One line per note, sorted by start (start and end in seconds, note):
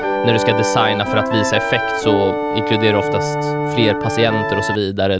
0.00 1.00 G3
0.00 1.00 D4
0.00 1.03 B4
0.00 1.27 G5
1.02 1.51 C4
1.02 2.02 E4
1.02 1.52 C5
1.29 1.53 A5
1.51 2.01 C#4
1.51 1.77 A#4
1.51 2.01 G5
1.79 4.75 A4
2.01 4.27 D4
2.01 3.01 D4
2.01 4.01 F#5
3.01 3.76 D3
3.76 4.26 D4
4.02 4.27 G5
4.27 4.75 C#4
4.27 4.75 E4
4.27 4.75 A5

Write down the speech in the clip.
när du ska designa för att visa effekt så inkluderar det oftast fler patienter och så vidare.